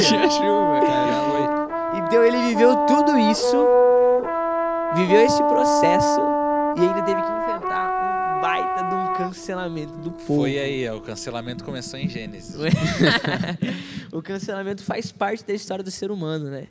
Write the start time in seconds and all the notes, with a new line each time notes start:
0.00 D4
1.68 E4
2.53 D4
3.38 B3
4.24 E4
5.07 D4
6.76 E4
7.62 F#4
9.29 E4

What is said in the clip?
tinha chuva. Cara, era louco. Então ele viveu tudo isso, viveu esse processo e ainda teve que enfrentar um baita de um cancelamento do povo. Foi aí, ó, o cancelamento começou em Gênesis. o cancelamento faz parte da história do ser humano, né?